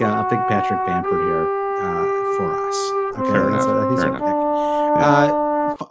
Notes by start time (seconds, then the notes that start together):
0.00 F#4
1.03 G4
3.15 C4
4.18 D4